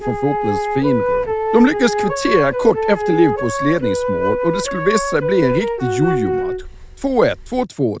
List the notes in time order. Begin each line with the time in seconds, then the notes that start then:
0.00 G#4
0.82 B4
1.26 A4
1.69 G#4
2.09 C#5
2.51 B4
2.73 A4
2.95 G#4
3.36 C#5
3.81 B4
4.64 C#5
5.20 B4
5.59 A#4
5.78 F#4